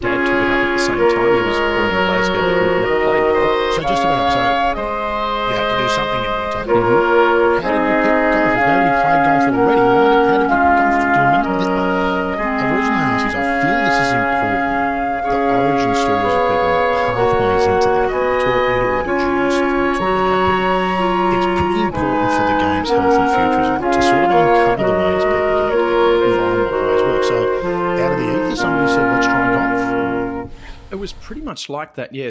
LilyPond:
<<
  \new Staff \with { instrumentName = "flute" } { \time 4/4 \tempo 4 = 63 cis''2. dis''4 | f''4 dis''2 cis''4 | dis''4 f''4 fis''4 f''4 | dis''2 f''2~ |
f''2 fis''4 gis''4~ | gis''4 ais''2 gis''4 | fis''4 f''4 dis''4 cis''8 c''8~ | c''2 ais'2 | }
  \new Staff \with { instrumentName = "oboe" } { \time 4/4 gis'4 ais'2~ ais'8 c''8 | cis''4 c''2 ais'4 | gis'2 ais'4 f'4 | ais'4 gis'2. |
cis''2. dis''4 | cis''2. b'4 | ais'4 gis'8 cis''8 ais'2~ | ais'4 a'4 f'2 | }
  \new Staff \with { instrumentName = "clarinet" } { \time 4/4 f'2 fis'2 | gis'2. f'4 | dis'4 cis'2.~ | cis'4 c'4 cis'2 |
gis'2 fis'2 | f'4 fis'4 f'4 dis'4 | cis'8 dis'8 f'4 fis'4 f'4 | fis'4 f'8 dis'8 cis'2 | }
  \new Staff \with { instrumentName = "bassoon" } { \time 4/4 cis'4 ais8 gis8 fis8 f8 dis4 | cis4 gis2 ais4 | c'4 cis'4 ais4 gis4 | fis4 gis4 cis2 |
cis'4 b4 ais4 b4 | cis'4 fis2 gis4 | ais8 c'8 cis'8 ais8 fis8 gis8 ais4 | dis4 f4 ais,2 | }
>>